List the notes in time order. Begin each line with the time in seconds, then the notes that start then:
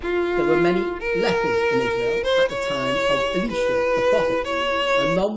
0.02 F4
1.00 A#4
2.23 C5
2.48 C#5
3.49 B4
4.44 C#5